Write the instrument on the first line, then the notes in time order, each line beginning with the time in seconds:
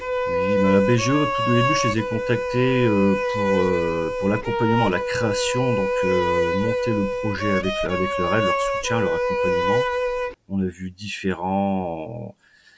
violin
0.00 B4
0.97 C#5
1.96 B4
4.44 A#4
4.91 B4
7.38 C#5
7.63 D#5
7.88 C#5
8.83 B4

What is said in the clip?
Oui, ben la BGE, tout au début, je les ai contactés euh, pour, pour l'accompagnement, la création, donc monter le projet avec, avec leur aide, leur soutien, leur accompagnement. On a vu différents,